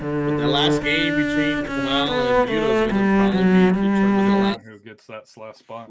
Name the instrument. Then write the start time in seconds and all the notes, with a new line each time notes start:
cello
0.00 D3
0.81 D4
1.67 C#4
2.07 B3
2.47 A3
2.90 G3
3.33 F#3
3.74 G3